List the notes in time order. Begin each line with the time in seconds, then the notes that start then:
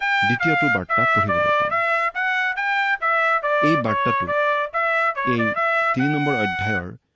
0.00 G5
0.39 F5
0.88 E5
1.27 D5
1.70 E5
2.14 F#5
2.56 G5
3.00 E5
3.42 D5
3.86 C#5
4.27 D5
4.73 E5
5.15 C#5
5.38 D5
5.55 E5
5.98 F#5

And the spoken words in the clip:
দ্বিতীয়টো বাৰ্তা পঢ়িবলৈ পাম। এই বাৰ্তাটো এই তিনি নম্বৰ অধ্যায়ৰ